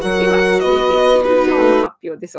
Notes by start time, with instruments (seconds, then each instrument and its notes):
0.00 bassoon F#3, viola F#4, horn A#4, violin F#5
0.59 bassoon B3, horn B4, violin D#5
1.23 viola D#4, horn F#4, violin B4
1.55 bassoon A3